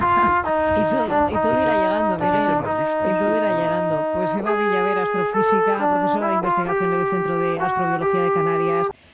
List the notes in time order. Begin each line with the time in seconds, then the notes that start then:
0.00 F4
0.44 D#4
1.09 D4
1.34 D#4
2.19 D4
2.64 D#4
4.45 G#4
5.33 A4
5.78 D4
6.21 E4
6.43 F4
6.67 G4
7.59 F#4
8.01 G4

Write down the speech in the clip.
Y todo, y todo irá llegando, Miguel. gente más lista. Y todo Sí, irá no, llegando. Pues Eva Villaver, astrofísica, profesora de investigación del Centro de Astrobiología de Canarias,